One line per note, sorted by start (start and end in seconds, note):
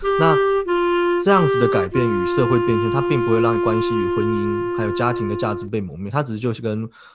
0.02 0.65 G4
0.65 1.25 F4
1.25 1.88 G4
1.91 5.68 F4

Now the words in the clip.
那这样子的改变与社会变迁，它并不会让关系与婚姻还有家庭的价值被磨灭，它只是就是跟